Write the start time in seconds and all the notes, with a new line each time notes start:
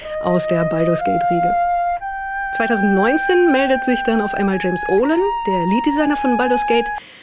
0.00 D#5
0.99 F5
2.00 G5
4.50 G#5
5.01 A#5
5.99 G#5